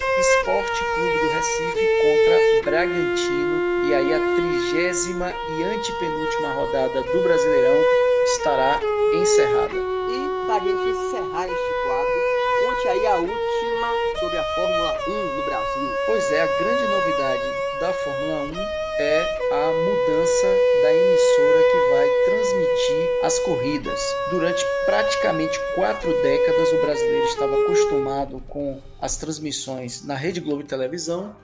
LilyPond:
\new Staff \with { instrumentName = "violin" } { \time 4/4 \tempo 4 = 68 c''8 ais'4. a'4 f'4~ | f'2 ais'2 | b'4. ais'8 gis'4 fis'4~ | fis'4 b'2 ais'4 |
dis''4 cis''2.~ | cis''4 dis''4 b'2~ | b'2. cis''4~ | cis''4. b'4 ais'8 gis'4 | }